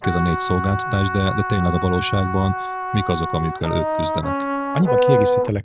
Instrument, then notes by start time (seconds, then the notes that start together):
trombone
0.02 F#4
3.63 D#4
4.23 C#4
4.85 B3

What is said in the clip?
ki ez a négy szolgáltatás, de, de tényleg a valóságban mik azok, amikkel ők küzdenek. Annyiban kiegészítelek,